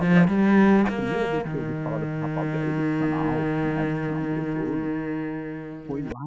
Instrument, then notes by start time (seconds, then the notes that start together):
cello
0.00 F3
0.27 G3
0.88 A#3
1.44 D#3